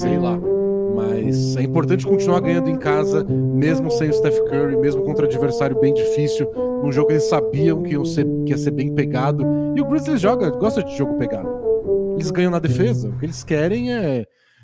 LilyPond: \new Staff \with { instrumentName = "tuba" } { \time 4/4 \tempo 4 = 147 f4 g2 c4~ | c4 g4 c'4 g4 | c4 c'8 ais8 a4 ais8 a8 | g8 a8 ais4 a2 |
b4 a4. g8 f8 e8 | d2. d'4 | cis'4 b4 cis'4 d'8 cis'8 | b8 a8 g4 fis4 b,4 | }